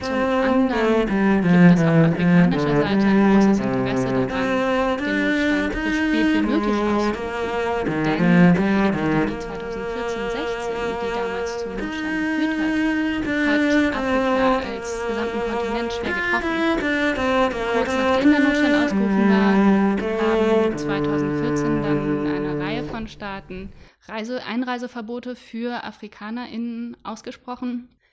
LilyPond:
\new Staff \with { instrumentName = "cello" } { \time 4/4 \tempo 4 = 84 c'4 a8 g8 f8 e8 f8 d8 | g4 c4 c'4 d'4 | dis'4 gis4 ais4 dis8 f8 | g8 dis8 ais2.~ |
ais8 dis'2 d'4 c'8~ | c'8 ais2 f'8 e'8 d'8 | c'8 ais8 c'8 d'4 g4. | a4 d2. | }